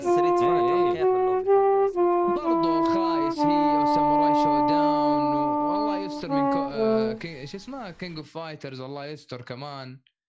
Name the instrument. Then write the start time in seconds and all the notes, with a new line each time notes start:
saxophone
0.00 F4
0.96 F#4
1.42 G4
1.91 F4
2.39 E4
3.34 D4
6.24 C#4
6.71 A3